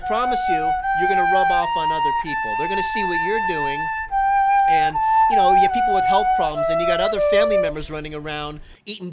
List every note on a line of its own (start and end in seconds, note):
0.00 0.81 F#5
0.81 1.61 G5
1.61 2.23 A#5
2.25 4.09 A5
4.09 4.91 G5
4.93 5.31 A5
5.31 5.68 G5
5.68 6.50 F#5
6.53 7.14 E5
7.14 7.75 D5